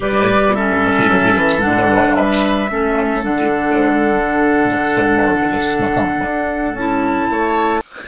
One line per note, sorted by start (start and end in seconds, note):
0.00 1.07 G3
0.00 0.54 G4
0.00 0.55 B4
0.00 0.54 D5
0.54 1.60 C#4
0.54 2.16 A4
0.54 1.61 E5
1.07 1.34 F#3
1.36 1.63 E3
1.60 2.16 D3
1.60 2.68 D4
1.60 2.15 F#5
2.15 2.70 G3
2.15 2.70 B4
2.15 3.23 E5
2.69 3.23 A3
2.69 3.22 C#4
2.69 7.31 A4
3.22 6.21 D3
3.22 6.74 D4
3.22 6.75 F#5
6.22 6.74 D4
6.74 7.28 C#4
6.74 7.81 E4
6.74 7.81 A5
7.30 7.81 A3
7.30 7.81 C#5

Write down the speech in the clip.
ikke den strukturen med 4-4-2 der du har Archer og en sånn type um, not so marvelous Nakamba. Men, um...